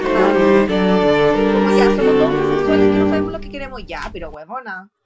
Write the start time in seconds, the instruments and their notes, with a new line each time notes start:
0.00 cello A3, viola D#4, violin F#4 C5
0.33 cello G3, violin G4
0.67 cello F#3, viola D4, violin A4 D5
1.02 cello D3
1.33 cello G3, violin A#4
1.65 violin G4
1.98 cello D3, viola C4, violin F#4 A4
2.30 viola A#3, violin G4
2.64 cello G2, violin D4